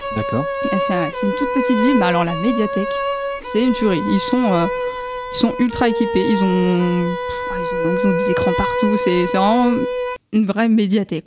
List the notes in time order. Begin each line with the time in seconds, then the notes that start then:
0.00 C#5
1.12 B4
2.27 C#5
3.43 B4
5.68 A#4
6.78 B4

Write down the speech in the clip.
D'accord. C'est un- c'est une toute petite ville, mais alors la médiathèque, c'est une tuerie. Ils sont, euh, ils sont ultra équipés. Ils ont, pff, ils ont, ils ont des écrans partout. C'est vraiment une vraie médiathèque.